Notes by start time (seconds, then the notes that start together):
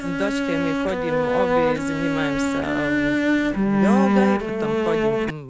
0.00 C#4
0.89 B3
1.76 C#4
2.65 D4
3.54 G3
4.40 A3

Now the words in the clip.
дочкой мы ходим, обе занимаемся йогой, потом ходим